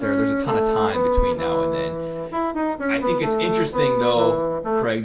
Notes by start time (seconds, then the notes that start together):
0.00 C#4
0.46 A3
0.91 B3
1.36 E3
2.31 E4
2.54 D#4
2.78 C#4
3.00 B3
3.21 A3
3.72 B3
4.15 E3
4.64 A3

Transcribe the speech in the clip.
there. There's a ton of time between now and then. I think it's interesting though, Craig,